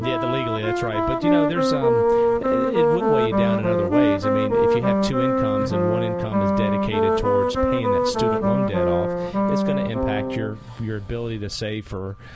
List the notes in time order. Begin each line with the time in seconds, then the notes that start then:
0.00 E4
0.61 F4
0.92 E4
1.21 D4
1.54 C4
1.80 A#3
2.42 C4
2.73 A#3
2.98 A3
3.30 G3
3.61 F3
3.89 D4
4.22 C4
4.49 A#3
4.81 G3
5.10 C4
5.69 F3
6.30 G3
6.90 A3
7.21 B3
7.54 C4
7.81 B3
8.14 A3
8.40 G3
8.72 F3
9.32 G3
9.91 C3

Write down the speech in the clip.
Yeah, the legally. That's right. But you know, there's um, it will weigh you down in other ways. I mean, if you have two incomes and one income is dedicated towards paying that student loan debt off, it's going to impact your your ability to save for